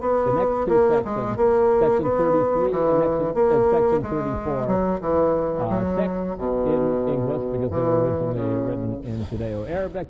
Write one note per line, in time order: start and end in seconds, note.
0.00 0.67 B3
0.68 1.01 A#3
1.04 1.36 G#3
1.36 2.02 A#3
2.02 2.68 B3
2.71 3.34 E3
3.34 4.00 A#3
4.02 4.67 G#3
4.67 5.00 F#3
5.00 5.67 E3
5.69 6.35 F#3
6.37 7.70 B2
7.70 8.34 E3
8.34 9.01 C#3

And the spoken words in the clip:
the next two sections, section 33 and, next, and section 34, uh, texts in English because they were originally written in Judeo-Arabic.